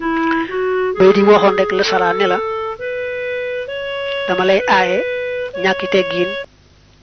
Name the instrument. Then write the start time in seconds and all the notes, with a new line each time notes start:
clarinet
0.00 E4
0.48 F#4
0.93 G#4
1.85 A4
2.78 B4
3.67 C#5
4.58 B4
5.53 C#5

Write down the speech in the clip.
Bay di waxoon rek la saraa ne la dama lay aaye ñàkki teggiin